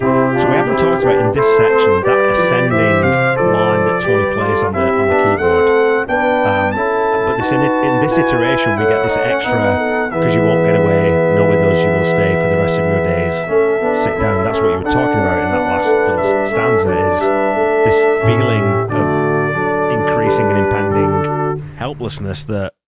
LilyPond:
<<
  \new Staff \with { instrumentName = "trumpet" } { \time 4/4 \tempo 4 = 89 g'2 c''4 d''4 | e''8 f''8 d''2 e''4 | fis''4 g''4 a''2 | gis''4 fis''2 e''4~ |
e''1~ | e''2 fis''2 | e''4 d''8 e''2~ e''8 | d''2 b'4 a'4 | }
  \new Staff \with { instrumentName = "horn" } { \time 4/4 e'8 f'8 g'4 a'4 b'4 | c''2 b'8 a'8 g'4 | a'4 b'4 a'4 b'4~ | b'4 cis''4 b'8 a'8 gis'4~ |
gis'1 | a'2. b'4~ | b'8 a'4 b'8 a'4. g'8 | fis'4 a'4. g'4 fis'8 | }
  \new Staff \with { instrumentName = "trombone" } { \time 4/4 c'8 d'8 e'8 d'8 e'8 c'8 g'4~ | g'4 a'4 g'8 f'8 e'8 d'8 | c'4 d'4 e'4 fis'4~ | fis'8 e'4 dis'16 cis'16 dis'4 b4~ |
b1 | cis'8 d'8 e'8 cis'8 d'2~ | d'8 cis'8 d'2 cis'4 | a4 d'2. | }
  \new Staff \with { instrumentName = "tuba" } { \time 4/4 c4 c'8 b8 a4 g8 f8 | e8 c8 f4 g4 c'8 b8 | a4 b4 cis'4 dis'4 | e'4 a4 b4 e4~ |
e1 | a8 b8 cis'8 a8 d'8 cis'8 b8 a8 | g8 a8 fis8 g8 a4 a,4 | d4 fis4 g4 d4 | }
>>